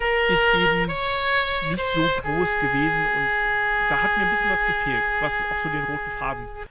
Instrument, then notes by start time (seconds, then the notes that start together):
oboe
0.00 A#4
0.87 C#5
1.77 C5
2.24 G#4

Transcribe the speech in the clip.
ist eben nicht so groß gewesen und da hat mir ein bisschen was gefehlt, was auch so den roten Faden